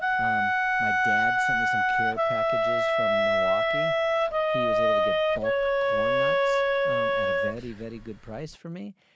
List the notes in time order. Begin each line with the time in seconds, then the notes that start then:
0.00 F#5
2.16 E5
4.31 D#5
5.42 C#5